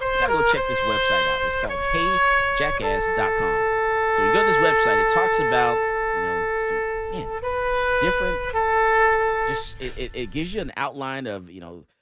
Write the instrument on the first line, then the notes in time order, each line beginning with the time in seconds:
oboe
0.00 C5
0.28 A#4
0.55 C5
1.68 C#5
2.82 A4
7.42 B4
8.53 A4